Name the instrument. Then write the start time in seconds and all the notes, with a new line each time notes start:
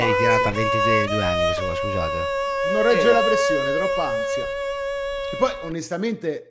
violin
0.00 B4
0.54 C#5
1.07 D#5
1.59 C#5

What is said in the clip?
è ritirato a ansia. 22 anni questo qua, scusate? Non regge Eh. la pressione, troppa ansia. Che poi onestamente